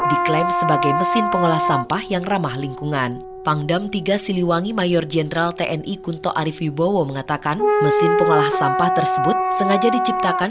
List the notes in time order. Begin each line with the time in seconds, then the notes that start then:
0.00 F4
1.85 F#4
7.58 G#4
8.52 F#4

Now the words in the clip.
diklaim sebagai mesin pengolah sampah yang ramah lingkungan. Pangdam 3 Siliwangi Mayor Jenderal TNI Kunto Arif Wibowo mengatakan mesin pengolah sampah tersebut sengaja diciptakan